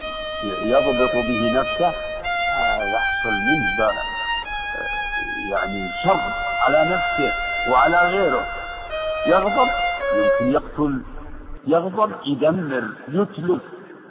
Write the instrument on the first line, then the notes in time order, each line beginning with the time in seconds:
violin
0.00 D#5
2.24 F5
2.79 G5
3.88 A#5
4.44 G#5
5.56 F5
8.90 D#5
9.45 F5
9.99 C#5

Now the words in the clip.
يضبط به نفسه يحصل منه يعني شر على نفسه. وعلى غيره. يغضب يمكن يقتل يغضب يدمر يتلف